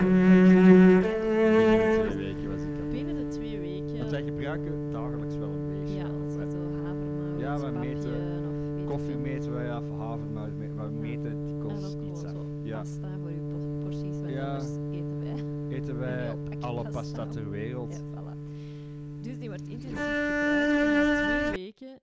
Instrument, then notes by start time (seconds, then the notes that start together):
cello
0.00 F#3
1.02 A3
2.10 D3
19.96 D4